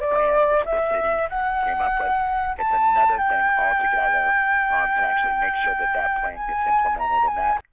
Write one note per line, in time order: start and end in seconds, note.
0.00 0.63 D5
0.65 1.28 E5
1.29 2.55 F#5
2.58 3.17 A5
3.17 6.33 G5
6.33 6.96 G#5
6.98 7.27 A#5
7.27 7.58 G#5